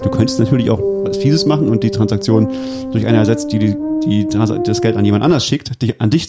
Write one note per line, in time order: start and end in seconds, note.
0.00 0.75 C4
0.77 2.27 G3
2.27 3.03 C4
3.06 3.79 D4
3.79 4.54 D#4
4.54 5.30 F4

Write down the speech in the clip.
Du könntest natürlich auch was Fieses machen und die Transaktion durch eine ersetzt, die die die das Geld an jemand anders schickt, die, an dich